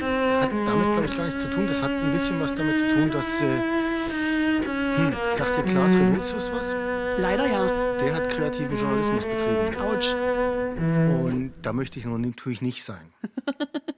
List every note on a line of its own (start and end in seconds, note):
0.00 0.51 C4
0.51 1.02 G#3
1.06 2.57 C#4
2.57 3.08 D#4
3.08 4.10 E4
4.10 4.61 D#4
4.65 5.12 C#4
5.12 5.38 A#3
5.39 5.64 B3
5.64 6.15 F#3
6.16 8.70 B3
8.70 9.21 G#3
9.21 9.72 A3
9.73 10.76 B3
10.78 11.29 E3